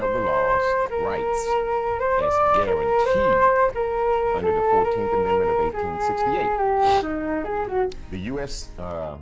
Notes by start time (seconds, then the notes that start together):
0.00 C5
0.90 A#4
1.99 C5
2.21 D5
2.66 A#4
3.05 C5
3.74 A#4
4.42 A4
4.84 A#4
5.73 G#4
6.58 G4
7.02 D#4
7.44 G#4
7.67 F#4